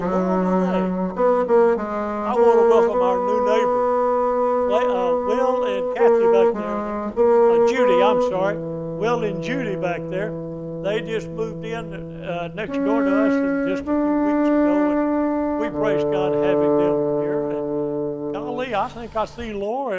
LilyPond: \new Staff \with { instrumentName = "bassoon" } { \time 4/4 \tempo 4 = 103 fis2 b8 ais8 gis4 | ais4 b2.~ | b2~ b16 ais4 gis8.~ | gis16 ais4 b4 e4.~ e16~ |
e1~ | e4.~ e16 cis'2 d'16~ | d'2. d4~ | d1 | }